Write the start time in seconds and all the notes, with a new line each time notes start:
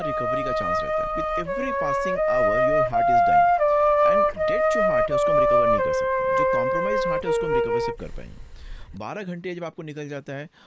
0.00 D#5
1.45 C#5
2.16 D#5
2.91 F5
3.58 D5
4.36 D#5
5.09 D5
5.77 C5
7.24 A#4